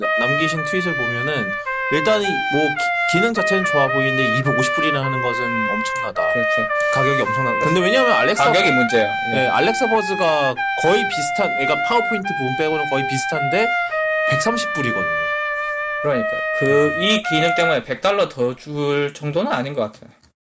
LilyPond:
\new Staff \with { instrumentName = "trumpet" } { \time 4/4 \tempo 4 = 108 dis''4 d''2 c''4 | g''4 f''4 dis''8 d''8 dis''4 | d''4 c''2 dis''4 | d''4 c''4 dis''4 f''4 |
g''2 gis''4 g''4 | f''2 g''2 | f''4 dis''4 d''2~ | d''4 dis''2 f''4 | }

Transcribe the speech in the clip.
남기신 트윗을 보면은 일단은 뭐 기, 능 자체는 좋아 보이는데 250불이나 하는 것은 엄청나다. 그렇죠. 가격이 엄청나. 근데 왜냐하면 알렉사 가격이 문제예요. 예. 네, 알렉사 버즈가 거의 비슷한, 그러니까 파워포인트 부분 빼고는 거의 비슷한데 130불이거든요. 그러니까요. 그 이 기능 때문에 100달러 더 줄 정도는 아닌 것 같아요.